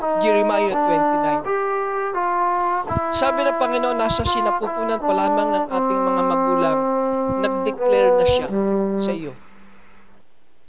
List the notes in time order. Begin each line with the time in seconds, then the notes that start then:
0.00 D#4
0.73 D4
1.45 G4
2.13 F4
2.88 E4
4.25 F4
4.66 E4
5.00 D4
5.69 C4
7.76 B3
8.48 G3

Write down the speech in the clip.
Jeremiah 29. Sabi ng Panginoon, nasa sinapupunan pa lamang ng ating mga magulang, nag-declare na siya sa iyo.